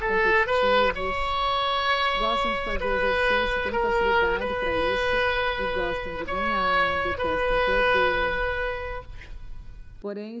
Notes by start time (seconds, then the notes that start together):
0.00 A4
0.46 B4
0.94 C#5
2.80 B4
3.72 A#4
4.39 B4
6.26 C#5
7.17 B4